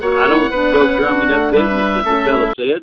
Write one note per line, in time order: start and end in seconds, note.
0.00 0.50 A#3
0.00 0.26 F#4
0.00 0.50 C#5
0.00 1.53 F#5
0.26 0.52 E4
0.50 1.26 B3
0.50 0.78 D4
0.50 1.01 B4
0.78 1.02 C#4
1.02 2.02 D4
1.02 1.52 F#4
1.28 1.53 A3
1.52 2.03 G3
1.52 2.03 B4
1.52 2.53 E5
2.02 2.53 A3
2.02 2.53 C#4
2.02 2.28 A4
2.28 2.53 E4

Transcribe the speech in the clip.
I don't go drumming up business, as the fellow said.